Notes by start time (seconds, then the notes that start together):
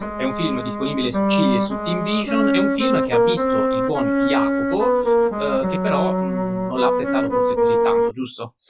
0.00 G#3
1.12 G3
1.68 G#3
2.25 C#4
2.78 C4
3.10 A#3
3.36 C4
3.93 C#4
4.78 B3
5.03 A#3
5.30 G#3
5.62 F#3
6.74 B3
7.02 C#4
7.29 B3
7.55 A#3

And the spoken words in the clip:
È un film disponibile su Cili e su Team Vision, è un film che ha visto il buon Jacopo, Uh, che però mh, non l'ha apprezzato forse così tanto, giusto?